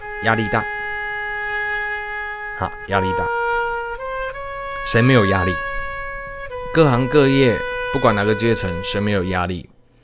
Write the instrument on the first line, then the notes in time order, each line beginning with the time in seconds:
oboe
0.00 G#4
2.90 A#4
3.98 C5
4.32 C#5
6.49 B4